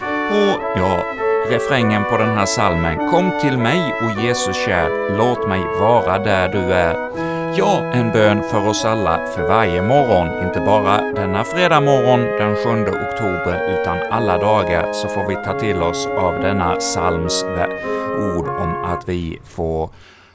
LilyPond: <<
  \new Staff \with { instrumentName = "trumpet" } { \time 4/4 \tempo 4 = 101 d''4 e''2 d''4 | e''4 fis''4 e''4 d''4~ | d''4 cis''4 fis''2 | gis''2.~ gis''8. fis''16~ |
fis''4.~ fis''16 gis''4 e''4 dis''16~ | dis''4.~ dis''16 f''4 g''4 gis''16~ | gis''4.~ gis''16 f''2~ f''16~ | f''4 dis''2 cis''4 | }
  \new Staff \with { instrumentName = "horn" } { \time 4/4 a'2 cis''4 b'4 | a'2. b'4~ | b'4 a'4 cis''4 b'4~ | b'2~ b'8. cis''4~ cis''16~ |
cis''8. b'8 a'8 gis'4. ais'8 c''16~ | c''4.~ c''16 cis''2 c''16~ | c''2 gis'2 | ais'2 gis'2 | }
  \new Staff \with { instrumentName = "trombone" } { \time 4/4 fis'4 e'4 a'8 g'8 fis'4 | e'4 d'4 e'4 fis'4 | e'2~ e'8 cis'8 dis'4 | e'1~ |
e'8. dis'2 e'4 gis'16~ | gis'2~ gis'8. ais'4 dis'16~ | dis'2 cis'2~ | cis'2 c'4 f'4 | }
  \new Staff \with { instrumentName = "tuba" } { \time 4/4 d'4 cis'4 a4 b4 | cis'4 d'4 cis'4 b4 | gis4 a4 ais4 b4 | e4.~ e16 e'8 dis'8 cis'8 b8 a16~ |
a8. b4 c'4 cis'4 gis16~ | gis4.~ gis16 cis'4 ais4 gis16~ | gis2 cis4 cis'8 c'8 | ais8 gis8 fis4 gis4 cis4 | }
>>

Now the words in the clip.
Och ja, refrängen på den här salmen ”Kom till mig, o Jesus kär, låt mig vara där du är”. Ja, en bön för oss alla för varje morgon, inte bara denna fredag morgon den 7 oktober, utan alla dagar så får vi ta till oss av denna psalms ord om att vi får